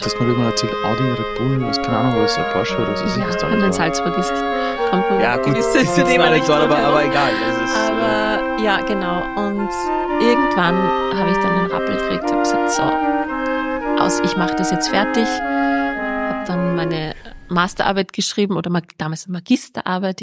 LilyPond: <<
  \new Staff \with { instrumentName = "flute" } { \time 4/4 \tempo 4 = 113 dis''2. f''4~ | f''4 dis''2 f''4~ | f''4 g''4 e''4 f''4 | g''1~ |
g''2 a''4 ais''4 | a''8. ais''4~ ais''16 dis''4 f''4 | g''4 gis''2 fis''4 | gis''8 fis''8 f''4 dis''4 cis''4 | }
  \new Staff \with { instrumentName = "oboe" } { \time 4/4 c''2. cis''4~ | cis''2 c''4 cis''4~ | cis''2 c''2~ | c''1~ |
c''2. d''4 | dis''4 d''4 c''4 ais'4~ | ais'4 c''4 ais'2 | gis'1 | }
  \new Staff \with { instrumentName = "clarinet" } { \time 4/4 gis'1 | ais'2 gis'2~ | gis'4 ais'4 g'4 f'4 | e'1~ |
e'2 f'2 | g'2. f'4 | dis'2 f'4 dis'4~ | dis'4 cis'4 c'4 f'4 | }
  \new Staff \with { instrumentName = "bassoon" } { \time 4/4 gis2. cis'8 c'8 | ais8 gis8 fis4 gis4 cis4 | cis'8 c'8 ais4 c'8 ais8 f4 | c'1~ |
c'2 f'8 dis'8 d'4 | c'4 g4 c'4 d'4 | dis'8 d'8 c'4 d'4 dis'4 | c'4 cis'4 gis4 cis4 | }
>>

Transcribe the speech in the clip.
Du hast mir mal erzählt, Audi, Red Bull, was, keine Ahnung, was, Porsche oder so. Ja, wenn man in Salzburg ist, kommt man ja, gut, gewisse Unternehmen nicht dort, aber, aber egal. Ist, aber äh, ja, genau. Und irgendwann habe ich dann den Rappel gekriegt, habe gesagt, so, aus, ich mache das jetzt fertig. Habe dann meine Masterarbeit geschrieben oder damals Magisterarbeit.